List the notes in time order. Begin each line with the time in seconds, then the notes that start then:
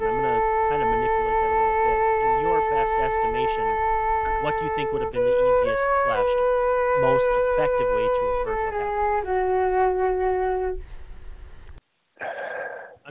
0.00 A4
5.14 B4
5.65 C#5
6.15 B4
8.45 A4
8.71 G#4
9.23 F#4